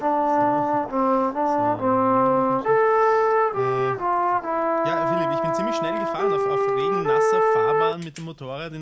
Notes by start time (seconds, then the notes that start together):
0.00 D4
0.89 C4
1.33 D4
1.78 C4
2.64 A4
3.53 G4
3.98 F4
4.42 E4
6.18 G4
7.04 A4